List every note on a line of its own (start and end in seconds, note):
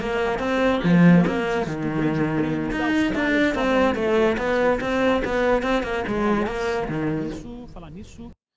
0.00 0.39 A#3
0.39 0.80 C4
0.83 1.25 F3
1.26 1.66 A#3
1.66 2.70 D#3
2.71 3.12 D#4
3.15 3.54 D4
3.54 3.95 C4
3.95 4.36 A3
4.37 4.79 B3
4.80 5.22 C4
5.24 5.62 B3
5.62 5.83 C4
5.83 6.03 A#3
6.07 6.46 G#3
6.46 6.88 A#3
6.88 7.30 D#3